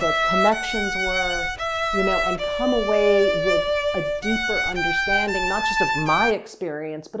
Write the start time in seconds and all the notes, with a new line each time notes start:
0.00 E5
0.51 F#5
1.58 E5
2.38 D5
4.21 F#5
4.75 G5
5.27 A5
6.06 G5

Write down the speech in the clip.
what the connections were, you know, and come away with a deeper understanding not just of my experience but